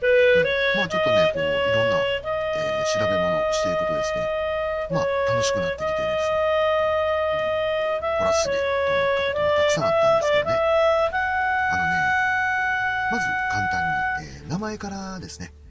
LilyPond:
\new Staff \with { instrumentName = "clarinet" } { \time 4/4 \tempo 4 = 135 b'4 cis''4 dis''4 cis''4~ | cis''4 dis''2.~ | dis''2. cis''4~ | cis''4 dis''2.~ |
dis''2 e''4 cis''4~ | cis''4 d''4 e''4 d''8 e''8~ | e''4 fis''2.~ | fis''1 | }